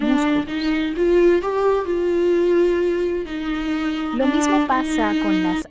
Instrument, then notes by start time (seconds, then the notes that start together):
viola
0.00 D4
0.47 D#4
0.96 F4
1.41 G4
1.85 F4
3.25 D#4
4.21 D4
4.70 D#4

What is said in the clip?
músculos. Lo mismo pasa con las